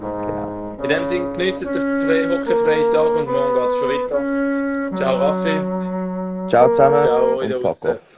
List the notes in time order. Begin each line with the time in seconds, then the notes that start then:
0.00 G#2
0.77 C#3
1.64 C#4
2.45 A#3
3.25 B3
4.12 C#4
4.91 F#3
6.58 A#3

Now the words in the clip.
Genau. In dem Sinne, genießt den frei- Tag und morgen geht es schon weiter. Ciao Raffi, Ciao zusammen ciao und.